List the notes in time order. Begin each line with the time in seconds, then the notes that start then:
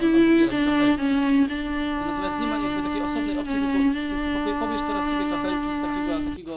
0.00 E4
0.50 D4
0.98 C#4
1.49 D4
3.45 C#4
3.94 D4